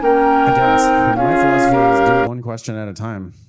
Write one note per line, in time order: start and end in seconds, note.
0.00 0.57 A#3
0.00 0.57 C#4
0.00 1.16 A#4
0.00 1.15 G5
0.59 1.14 C4
0.59 1.17 D#4
1.14 2.27 C#4
1.14 1.72 F4
1.14 1.71 G#4
1.14 2.27 F5
1.71 2.27 G4
1.71 2.27 A#4